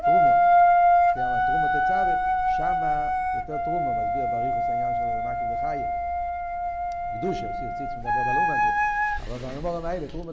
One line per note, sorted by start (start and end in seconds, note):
0.00 1.14 F5
1.14 3.45 F#5
3.45 8.04 F5
8.04 9.19 G#5